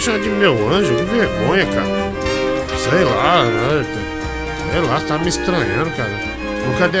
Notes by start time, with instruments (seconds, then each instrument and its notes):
0.00 cello C4, viola D#4, violin G4 C5
0.24 cello A#3
0.52 cello G#3, violin G#4
0.78 viola F4, violin D5
1.04 cello G3, viola G4, violin C5 D#5
1.31 cello F3, viola G#4
1.58 cello G3, viola D4, violin B4 D5
1.86 viola G4
2.10 cello C3, viola D#4, violin G4 C5
2.65 cello C4, viola G4, violin C5 D#5
3.17 cello D4, viola F4, violin F5
3.45 violin A#4
3.72 cello D#4, viola D#4, violin G5
4.25 cello D#3
4.77 cello D#4
5.28 cello D4, viola F4, violin G#5
5.83 cello D#4, viola D#4, violin G5
6.37 cello G#3, violin C5 G#5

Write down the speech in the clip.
chama de meu anjo, que vergonha, cara. Sei lá, né? sei lá, você tá me estranhando, cara. Nunca dei